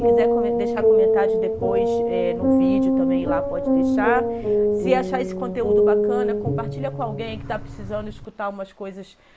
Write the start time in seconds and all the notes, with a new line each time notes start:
0.00 A#3
0.79 A3
1.60 A#3
2.41 C4
3.25 C#4
3.64 C4
4.03 A#3
4.43 G#3
4.81 F#3
5.63 G#3
6.45 C#3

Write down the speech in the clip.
quiser com deixar comentários depois é, no vídeo também lá, pode deixar. Se achar esse conteúdo bacana, compartilha com alguém que está precisando escutar umas coisas